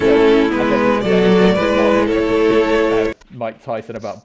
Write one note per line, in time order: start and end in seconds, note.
0.00 0.52 A3
0.00 0.49 C#4
0.00 1.03 E4
0.00 0.51 A4
0.49 1.04 G#3
0.49 1.01 B3
0.49 1.00 B4
1.00 1.56 F#3
1.00 1.58 F#4
1.00 1.54 A4
1.00 2.05 D5
1.54 2.08 G#3
1.54 3.13 E4
1.54 2.05 B4
2.05 3.12 A3
2.05 3.09 A4
2.05 3.13 C#5